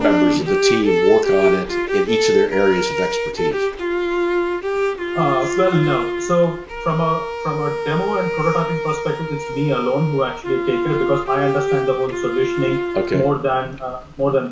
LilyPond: \new Staff \with { instrumentName = "violin" } { \time 4/4 \tempo 4 = 144 d'4 g'4 a'4 g'4 | f'8 g'8 a'4 ais'2 | a'8 g'8 f'2 g'4 | f'1 |
ais'1~ | ais'1~ | ais'4 f'2 g'4~ | g'4 f'2. | }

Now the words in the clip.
members of the team work on it in each of their areas of expertise. Uh, well, no. So from a from a demo and prototyping perspective, it's me alone who actually take it because I understand the whole solutioning okay. more than uh, more than